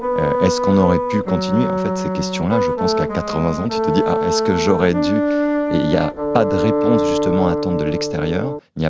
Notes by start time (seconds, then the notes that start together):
0.00 B3
1.25 F#3
2.48 B3
2.76 A3
3.08 G#3
3.68 A3
4.91 D4
6.15 D3